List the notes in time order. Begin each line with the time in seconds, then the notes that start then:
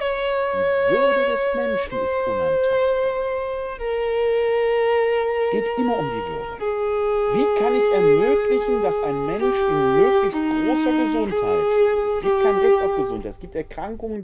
0.00 C#5
1.90 C5
3.78 A#4
6.58 G#4
9.40 G4
10.33 D#4
11.30 G#4
12.22 G4